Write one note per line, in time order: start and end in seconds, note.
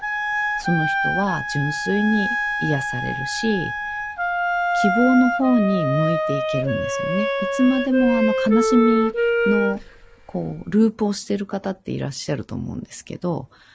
0.00 0.62 G#5
0.62 1.24 G5
1.25 4.17 G#5
4.17 5.40 F5
5.40 6.64 D#5
6.65 7.88 C#5
7.89 8.49 C5
8.49 9.10 A4
9.13 9.75 A#4